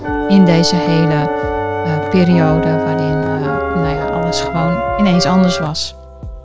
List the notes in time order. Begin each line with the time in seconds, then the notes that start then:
0.00 D4 A4 F#5
1.18 C#4
2.28 C4 D#4 G#4
3.41 C#4 F5
3.99 D#4
4.54 C#3 F4 C#5
5.12 G4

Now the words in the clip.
In deze hele uh, periode waarin uh, nou ja, alles gewoon ineens anders was.